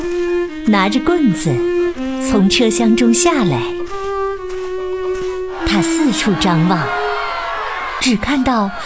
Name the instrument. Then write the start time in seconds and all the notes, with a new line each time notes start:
viola
0.00 F4
0.48 D#4
1.45 F4
1.94 C4
2.42 F4
3.89 G4
4.37 F#4
5.59 E4
6.07 D#4
6.21 C#4
6.31 D#4
6.79 G#4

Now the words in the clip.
拿着棍子，从车厢中下来。他四处张望，只看到